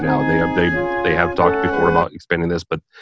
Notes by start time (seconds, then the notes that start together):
0.00 C4 D#4 G#4 G#5
0.70 C#4 F4
1.36 A3 C#4 A4 F#5
1.71 G#3 B4